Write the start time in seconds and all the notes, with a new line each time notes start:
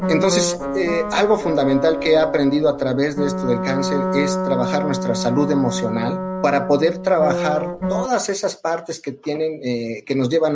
0.00 F#3
0.27 F3
0.58 C#3
0.84 G#3
1.40 C#3
3.15 F#3
7.18 F3
7.80 F#3